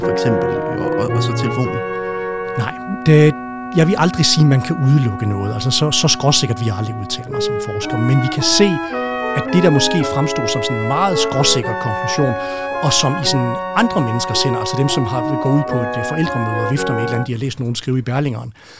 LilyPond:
<<
  \new Staff \with { instrumentName = "trumpet" } { \time 4/4 \tempo 4 = 111 fis'2 cis''2~ | cis''4 dis''2.~ | dis''1~ | dis''2~ dis''8 fis''4 gis''8~ |
gis''8 dis''4 gis''4 e''4.~ | e''4. a''4 gis''4.~ | gis''8 ais''2.~ ais''8~ | ais''4 gis''2 fis''4 | }
  \new Staff \with { instrumentName = "horn" } { \time 4/4 cis'4 dis'8 f'8 fis'8 gis'8 ais'4~ | ais'4 b'2.~ | b'1~ | b'1~ |
b'4 a'8 gis'2~ gis'8~ | gis'8 a'8 b'8 cis''2~ cis''8~ | cis''1 | dis''2 cis''8 b'8 ais'4 | }
  \new Staff \with { instrumentName = "trombone" } { \time 4/4 ais4. b8 cis'4 fis'4~ | fis'1~ | fis'1~ | fis'4. gis'4 fis'4 e'8~ |
e'8 fis'4 e'8 dis'8 e'4.~ | e'8 cis'4 fis'2 f'8~ | f'8 fis'2.~ fis'8~ | fis'2 f'4 cis'4 | }
  \new Staff \with { instrumentName = "tuba" } { \time 4/4 fis8 f8 dis4 ais,4 fis4~ | fis4 b2.~ | b1~ | b4. gis4 dis'4 e'8~ |
e'8 b4 c'4 cis'4.~ | cis'8 a8 gis8 fis4 cis'4.~ | cis'8 fis2 fis'4 f'8 | dis'8 cis'8 b4 cis'4 fis4 | }
>>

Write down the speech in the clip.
for eksempel, og, og, og så telefonen? Nej, det, jeg vil aldrig sige, at man kan udelukke noget. Altså, så, så skråsikkert vi aldrig udtale mig som forsker. Men vi kan se, at det der måske fremstod som sådan en meget skråsikker konklusion, og som i sådan andre mennesker sender, altså dem, som har gået ud på et øh, forældremøde og vifter med et eller andet, de har læst nogen skrive i Berlingeren,